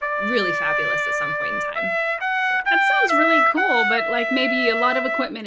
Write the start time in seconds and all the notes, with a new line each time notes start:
0.01 D5
1.74 E5
2.20 F#5
2.65 G5
3.09 E5
3.56 F#5
3.97 E5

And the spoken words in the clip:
really fabulous at some point in time. Yeah. That sounds really cool, but like maybe a lot of equipment